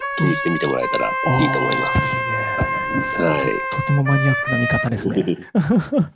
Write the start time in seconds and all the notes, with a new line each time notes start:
0.00 C#5
0.81 C5
4.05 D5
4.44 D#5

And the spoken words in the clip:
気にしてみてもらえたらいいと思います。いいね。はいと。とてもマニアックな見方ですね。